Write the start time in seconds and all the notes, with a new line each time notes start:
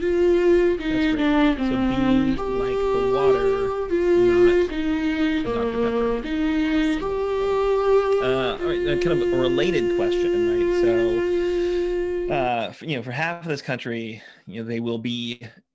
0.00 F4
0.78 D#4
1.17 D4
1.57 C4
2.36 G4
3.89 F4
4.70 D#4
5.45 A#3
6.24 D#4
7.00 G4
8.59 F4